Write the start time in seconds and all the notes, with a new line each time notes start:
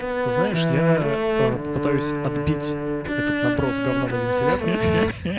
0.00 B3
0.53 E3
1.01 A3
1.52 D3
3.07 D4
3.58 C#4
4.10 B3
4.59 A3